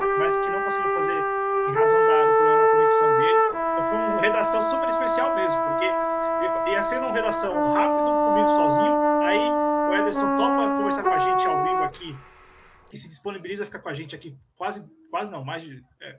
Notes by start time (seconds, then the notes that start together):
0.00 G4
1.74 A4
3.52 E4
7.50 D4
10.12 C#4
11.04 F#4